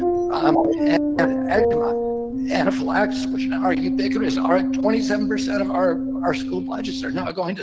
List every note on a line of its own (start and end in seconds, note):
0.00 0.38 F4
0.39 0.77 E4
0.77 1.16 D4
1.16 1.55 C4
1.56 2.31 A#3
2.31 7.30 C4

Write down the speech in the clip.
um, and eczema, anaphylaxis, which are ubiquitous, are 27% of our, our school budgets are now going to